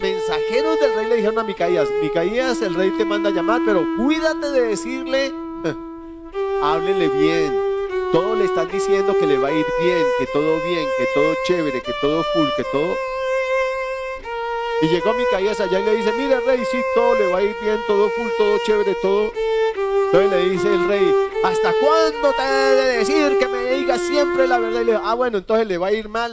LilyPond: \new Staff \with { instrumentName = "violin" } { \time 4/4 \tempo 4 = 76 a'2 gis'4 e'4~ | e'1 | g'2 fis'4 g'4 | b'4 c''2 d''4 |
c''2 ais'4 b'8 ais'8~ | ais'4 c''4 ais'2~ | ais'8 a'8 g'4 f'8 g'8 a'4 | ais'8 gis'8 g'4 f'2 | }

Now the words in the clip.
mensajeros del rey le dijeron a Micaías, Micaías, el rey te manda a llamar, pero cuídate de decirle, háblele bien. Todos le están diciendo que le va a ir bien, que todo bien, que todo chévere, que todo full, que todo... Y llegó Micaías allá y le dice, mire rey, sí, todo le va a ir bien, todo full, todo chévere, todo... Entonces le dice el rey, ¿Hasta cuándo te he de decir que me digas siempre la verdad? Y le digo, ah, bueno, entonces le va a ir mal,